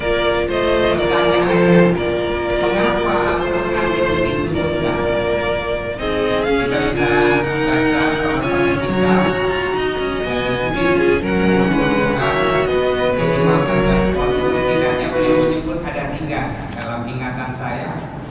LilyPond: <<
  \new Staff \with { instrumentName = "violin" } { \time 4/4 \tempo 4 = 123 d''4 dis''4 d''4 c''4 | d''2. c''4~ | c''4~ c''16 d''2~ d''8.~ | d''16 dis''4 f''8 fis''8 gis''4 fis''8.~ |
fis''4~ fis''16 gis''8. ais''2~ | ais''4 gis''2 fis''4~ | fis''4 e''4 dis''4 cis''4~ | cis''4 dis''2 b'4 | }
  \new Staff \with { instrumentName = "violin" } { \time 4/4 ais'4 c''4 ais'4 a'4 | ais'2. c''4~ | c''4~ c''16 ais'2~ ais'8.~ | ais'16 gis'2 ais'4.~ ais'16~ |
ais'4~ ais'16 cis''2~ cis''8. | dis''2 cis''8 gis'8 ais'4 | b'4 cis''4 b'2 | ais'4 b'2 fis'4 | }
  \new Staff \with { instrumentName = "viola" } { \time 4/4 f'1~ | f'1~ | f'1~ | f'16 dis'4 cis'8 dis'8 f'4 dis'8.~ |
dis'4~ dis'16 f'8. fis'2~ | fis'2 f'4 cis'4~ | cis'4 fis'2 gis'4 | fis'2. dis'4 | }
  \new Staff \with { instrumentName = "cello" } { \time 4/4 ais4 a4 ais4 f4 | ais2. a4~ | a4~ a16 ais2~ ais8.~ | ais16 c'4 cis'4 d'4 dis'8.~ |
dis'4~ dis'16 cis'4 fis8. fis'8 f'8 | dis'8 cis'8 b4 cis'4 fis4 | gis4 ais4 b4 e4 | fis4 b2 b,4 | }
>>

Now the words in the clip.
Pertanyaannya, mengapa Al-Quran itu diturunkan? kita bisa baca salah satu kitab yang ditulis ya ulumul Quran oleh Imam Az-Zarqani setidaknya beliau menyebut ada tiga dalam ingatan saya.